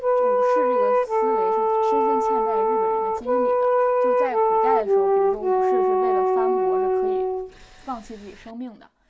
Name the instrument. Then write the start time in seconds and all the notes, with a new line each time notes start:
saxophone
0.00 B4
1.05 A4
3.24 B4
4.29 A4
4.82 G4
5.37 F#4